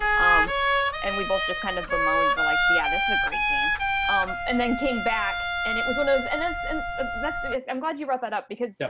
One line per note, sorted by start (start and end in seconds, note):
0.00 0.47 G#4
0.47 0.92 C#5
0.92 1.87 D#5
1.89 2.36 C#5
2.36 2.83 F5
2.83 3.30 G5
3.31 3.79 G#5
3.79 4.26 G5
4.26 7.56 F5